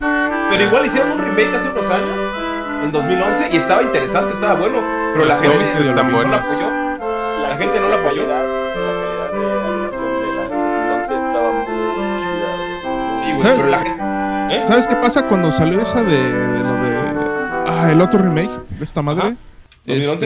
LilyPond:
<<
  \new Staff \with { instrumentName = "flute" } { \time 4/4 \tempo 4 = 103 a'2 d''2 | e''4 f''4 e''4 d''4 | c''4 d''4 e''8 c''8 g''4 | f''2 e''4 d''4~ |
d''4 c''4 f''4 g''4 | a''2 g''4 a''4 | g''4 f''4 e''4 d''8 c''8 | b'4 a'4 g'4 fis'4 | }
  \new Staff \with { instrumentName = "oboe" } { \time 4/4 fis'8 g'8 fis'8 g'8 a'4 b'4~ | b'4 a'4 g'8 c''8 b'4 | a'4 g'2. | c''4 d''4 c''2 |
b'4 c''4 a'4 c''4~ | c''1 | b'4 a'4 g'4 a'4~ | a'8 g'4 fis'4 e'4 dis'8 | }
  \new Staff \with { instrumentName = "clarinet" } { \time 4/4 d'8 e'8 d'2 g'4 | e'8 d'8 c'8 d'8 e'16 f'16 g'4 f'8 | e'4 d'4 c'4 d'4 | a'4 g'2 a'4 |
g'8 f'8 e'4 f'4 e'4 | f'2 e'4 f'8 e'8 | d'4 c'8 d'8 e'8 c'8 a8 d'8~ | d'4.~ d'16 c'16 b2 | }
  \new Staff \with { instrumentName = "bassoon" } { \time 4/4 d'4 d8 e8 fis4 g4 | gis4 a8 b8 c'4 g4 | a4 b4 c'4 b4 | a4 b4 c'4 f4 |
g4 c4 d'4 c'8 ais8 | a8 g8 f4 c4 f4 | g4 a8 b8 c'4 fis4 | g4 d4 e4 b,4 | }
>>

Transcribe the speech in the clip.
Pero Ah. igual hicieron un remake hace unos años, en 2011, y estaba interesante, estaba bueno. Pero Los la gente no la apoyó. La, gente no la apoyó. calidad, la calidad de animación de la del 2011 estaba muy chida, güey. Muy Sí, pero la gente... ¿Eh? ¿Sabes qué pasa cuando salió esa de, de lo de. Ah, el otro remake de esta madre? Ajá, 2011.